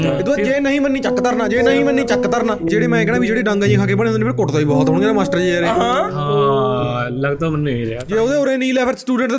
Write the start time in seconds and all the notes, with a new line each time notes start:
0.00 C#4
1.04 B3
1.57 A#3
2.08 B3
2.59 E3
3.12 F#3
3.65 B2
4.69 C4
5.21 C#4
5.73 F#3
6.26 G#3
6.78 C#3